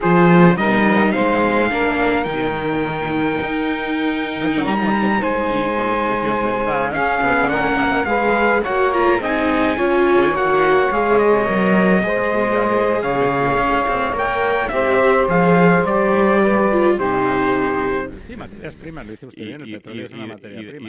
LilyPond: <<
  \new Staff \with { instrumentName = "trumpet" } { \time 4/4 \tempo 4 = 106 c''4 dis''4 f''2 | g''1~ | g''16 ais''4 gis''2~ gis''8.~ | gis''16 f''4 fis''4 f''4 fis''8 ais''16~ |
ais''16 gis''2 fis''4 f''8 dis''16~ | dis''2. f''4~ | f''4 g''4 e''4 f''4 | d''2 c''2 | }
  \new Staff \with { instrumentName = "saxophone" } { \time 4/4 gis'4 ais'4 c''4 ais'4~ | ais'1~ | ais'4~ ais'16 c''2~ c''8.~ | c''16 gis'4 ais'4 b'4 cis''8.~ |
cis''16 dis''4 cis''2~ cis''8.~ | cis''4~ cis''16 c''4.~ c''16 cis''4~ | cis''2 c''2~ | c''4 b'4 g'2 | }
  \new Staff \with { instrumentName = "viola" } { \time 4/4 f'4 dis'2 d'4 | dis'1~ | dis'1~ | dis'16 cis'2 gis'4 fis'8 f'16~ |
f'16 dis'4 f'4 fis'4 gis'8.~ | gis'16 ais'4 gis'2~ gis'8.~ | gis'4 ais'4 g'4 gis'4 | g'4. f'8 dis'2 | }
  \new Staff \with { instrumentName = "cello" } { \time 4/4 f4 g4 gis4 ais4 | dis2 dis'2~ | dis'16 g4 gis2~ gis8.~ | gis16 cis'8 b8 ais4 gis4 ais8.~ |
ais16 c'4 cis'4 ais4 gis8.~ | gis16 fis4 gis4.~ gis16 cis4 | cis'8 c'8 ais4 c'4 f4 | g2 c2 | }
>>